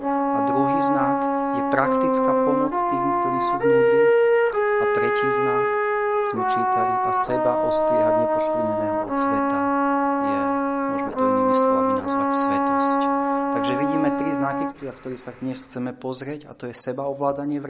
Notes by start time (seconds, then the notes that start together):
0.00 C#4
1.80 C4
2.71 F4
3.60 A#4
4.53 G#4
6.36 F#4
7.28 D#4
9.07 C#4
11.12 C4
12.02 C#4